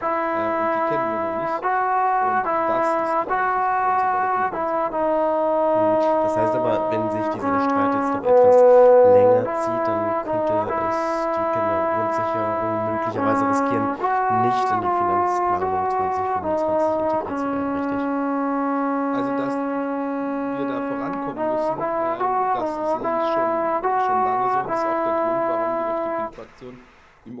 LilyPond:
\new Staff \with { instrumentName = "trombone" } { \time 4/4 \tempo 4 = 73 e'2 fis'4 e'4 | fis'4. e'8 dis'2~ | dis'4 cis'4 b4. e'8~ | e'8 dis'8 e'2. |
cis'4 fis'4 f'4 fis'4 | dis'4 cis'2.~ | cis'2 dis'8 e'8 fis'8 dis'8 | e'4 fis'4 e'2 | }